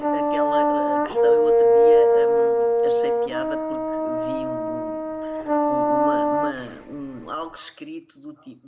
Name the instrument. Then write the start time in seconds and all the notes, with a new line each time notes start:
trombone
0.00 D4
1.12 A#3
3.29 D#4
5.45 D4